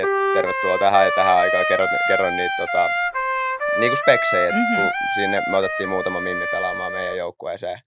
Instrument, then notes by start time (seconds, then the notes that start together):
trumpet
0.02 G4
0.45 C5
0.92 D5
1.35 D#5
1.80 F5
2.23 G5
2.67 F5
3.13 C5
3.59 D5
4.02 E5
4.48 F5
4.93 G5
5.36 F5
5.62 D#5
5.83 D5